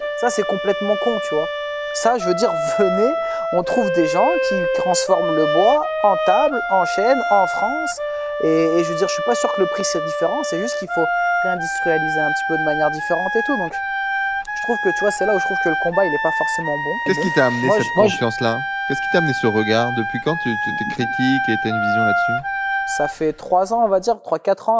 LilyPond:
\new Staff \with { instrumentName = "clarinet" } { \time 4/4 \tempo 4 = 83 d''2. e''4~ | e''4 c''2 d''4 | dis''4 f''2 d''4~ | d''2. f''4 |
g''2 gis''4 g''4 | gis''4 g''4 a''4 ais''4~ | ais''4 g''2. | gis''4 g''4 f''4 g''4 | }